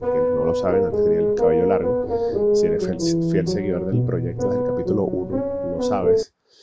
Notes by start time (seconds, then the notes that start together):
0.01 B3
0.70 A#3
0.91 G#3
1.38 A#3
1.83 B3
2.09 A#3
2.33 G#3
2.79 F#3
2.99 E3
3.46 F#3
3.91 B2
4.38 B3
4.85 F#3
5.32 C#4
5.78 B3
6.02 A3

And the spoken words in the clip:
Quienes no lo saben, antes tenía el cabello largo. Si eres fiel, seguidor del proyecto desde el capítulo 1, lo sabes.